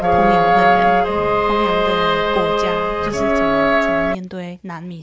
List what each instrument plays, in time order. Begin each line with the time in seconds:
0.00 bassoon F3, clarinet G#4, oboe C#5, flute F5
0.53 bassoon F#3
1.03 bassoon G#3, oboe C5, flute D#5
3.12 bassoon C#4, oboe C#5, flute E5